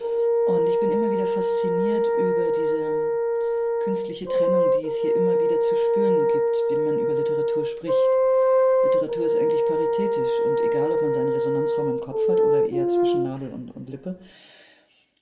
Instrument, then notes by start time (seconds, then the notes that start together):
horn
0.00 A#4
4.25 C5
4.83 A#4
7.85 C5
9.07 A#4
12.10 A4
12.71 F4